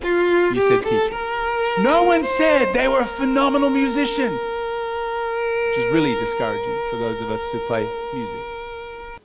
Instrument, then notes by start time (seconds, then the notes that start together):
violin
0.03 F4
0.54 G4
0.83 A4
1.11 A#4
2.21 C5
2.80 A#4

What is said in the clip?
You said teacher. No one said they were a phenomenal musician, which is really discouraging for those of us who play music.